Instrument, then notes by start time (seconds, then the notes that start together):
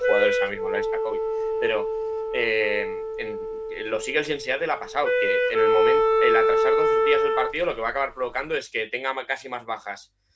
clarinet
0.00 B4
0.50 A4
5.03 B4
5.53 A4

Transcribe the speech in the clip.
jugadores ahora mismo en la lista COVID, pero eh, en, los Eagles en Seattle ha pasado que en el momento, el atrasar dos días el partido lo que va a acabar provocando es que tenga casi más bajas